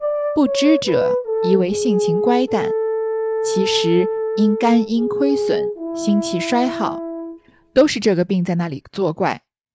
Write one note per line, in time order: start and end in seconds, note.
0.00 0.41 D5
0.43 0.84 C#5
0.84 1.24 B4
1.24 1.66 A4
1.67 2.47 G#4
2.47 4.94 A4
4.94 5.75 G#4
5.75 7.40 E4